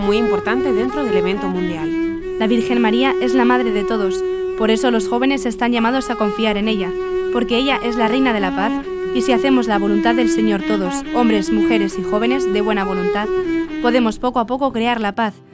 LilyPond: \new Staff \with { instrumentName = "viola" } { \time 4/4 \tempo 4 = 136 gis'4 fis'4 gis'4 cis'8 dis'8 | e'4 fis'2.~ | fis'1~ | fis'4 gis'2 fis'4~ |
fis'4 gis'2 cis'4 | fis'2 e'2 | dis'8 cis'8 dis'4 e'4 fis'4~ | fis'4 gis'4 fis'8 e'8 dis'4 | }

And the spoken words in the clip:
muy importante dentro del evento mundial. La Virgen María es la Madre de todos, por eso los jóvenes están llamados a confiar en ella, porque ella es la Reina de la Paz, y si hacemos la voluntad del Señor todos, hombres, mujeres y jóvenes de buena voluntad, podemos poco a poco crear la paz,